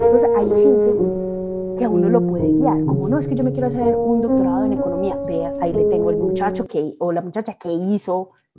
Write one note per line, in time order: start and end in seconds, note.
0.00 0.46 A#3
0.49 0.97 G#3
0.98 1.90 F#3
1.90 2.38 F3
2.38 2.85 D#3
2.85 3.81 C#3
3.81 4.27 A#3
4.27 4.74 C4
4.75 5.70 C#4
5.72 6.19 G#3
6.19 6.66 F#3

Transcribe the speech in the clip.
Entonces hay gente que a uno lo puede guiar, como no, es que yo me quiero hacer un doctorado en economía, vea, ahí le tengo el muchacho que, o la muchacha que hizo,